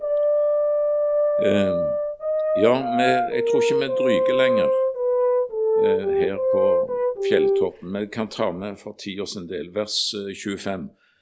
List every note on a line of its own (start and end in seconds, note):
0.00 2.20 D5
2.20 2.75 D#5
2.78 3.31 F5
3.31 3.86 A#4
3.86 4.94 C5
4.94 5.49 B4
5.49 6.02 A4
6.02 6.29 G4
6.34 6.87 C5
6.87 7.15 B4
7.15 7.70 G4